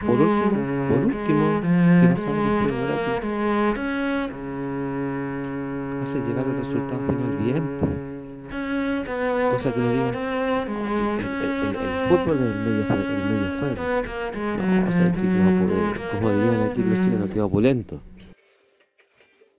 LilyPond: \new Staff \with { instrumentName = "cello" } { \time 4/4 \tempo 4 = 111 gis4 cis4 gis4 f4 | gis4 ais4 gis4 cis'4 | cis1~ | cis2.~ cis8. cis'16~ |
cis'8. b4 ais4 c'4 gis16~ | gis8. cis'4 c'4 cis'4~ cis'16~ | cis'4. b8 ais8 gis8 fis8 f8 | fis4 gis8 ais8 b4 fis4 | }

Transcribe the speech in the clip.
Por último, por último, si vas a dar un juego gratis, hace llegar el resultado final bien. Cosa que uno diga, no, si el, el, fútbol es el medio, el medio juego. No, o sea, es que quedó, eh, como dirían aquí los chilenos, quedó opulento.